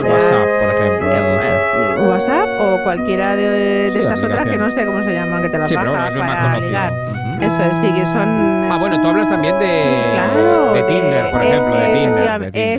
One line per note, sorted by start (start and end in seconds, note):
0.00 0.98 G#3
0.00 1.97 G#4
0.00 0.99 C5
0.00 1.00 D#5
1.00 1.98 C#4
1.00 2.94 C#5
1.00 1.96 E5
1.96 2.95 A#3
1.96 7.38 F#4
1.96 2.95 F#5
2.94 6.37 B3
2.94 9.33 B4
2.94 7.14 D#5
6.37 7.36 B2
7.14 7.38 F#5
7.37 8.36 E3
7.37 11.32 E4
7.37 10.33 G#5
8.37 8.86 E4
8.86 9.35 D#4
9.35 9.84 C#4
9.35 11.33 C#5
9.84 10.31 B3
10.31 11.29 A3
10.31 12.29 F#5
11.33 12.29 B3
11.33 12.29 D#4
11.33 11.82 B4
11.83 12.29 A4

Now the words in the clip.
WhatsApp, por ejemplo, ¿no? Eh, Dice. eh, WhatsApp o cualquiera de, de Sí, estas otras que no sé cómo se llaman, que te las Sí, bueno, es para ligar. Eso es, sí, que son... Ah, bueno, tú hablas también de, Claro, de Tinder, por eh, ejemplo, de, Tinder, de efectivamente, Tinder.